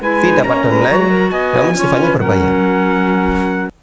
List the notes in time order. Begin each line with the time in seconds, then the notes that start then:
0.00 G#3 E4 B4 G#5
0.21 D#4
0.42 A#3 C#4 C#5 A#5
0.65 G#3 B4
0.89 F#3 F#4 C#5
1.07 A#4
1.30 B3 D#5 G#5
1.74 C#4 F4 C#5
1.99 B4
2.18 F#3 C#4 A#4 F#5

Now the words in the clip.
fee dapat downline namun sifatnya berbayar.